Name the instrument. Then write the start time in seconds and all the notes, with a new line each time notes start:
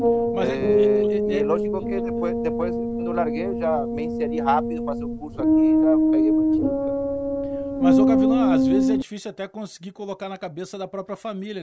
tuba
0.00 A#3
0.62 G#3
1.81 A#3
5.38 D#4
6.62 C#4
7.79 C4